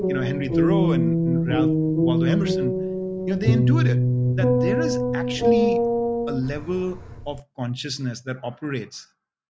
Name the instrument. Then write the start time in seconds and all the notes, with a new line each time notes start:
tuba
0.00 F#3
0.50 E3
1.49 D#3
1.94 E3
2.43 F#3
3.46 B2
4.40 B3
5.40 A#3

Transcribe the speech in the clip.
you know henry thoreau and ralph waldo emerson you know they intuited that there is actually a level of consciousness that operates